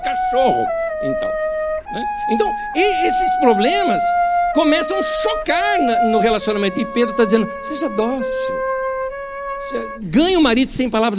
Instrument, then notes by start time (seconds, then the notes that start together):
flute
0.00 F#5
0.67 E5
0.89 D#5
1.85 G#5
2.74 F#5
3.64 F5
4.52 D#5
5.46 F5
6.38 C#5
8.18 C5
9.10 C#5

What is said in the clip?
cachorros. Então, né? então esses problemas começam a chocar no relacionamento. E Pedro está dizendo: seja dócil. Ganha o marido sem palavras.